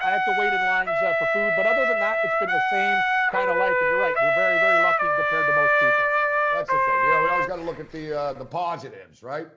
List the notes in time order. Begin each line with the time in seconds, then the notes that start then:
0.00 F#5
0.86 E5
2.47 F#5
3.33 B4
4.15 E5
4.98 D5
6.68 C5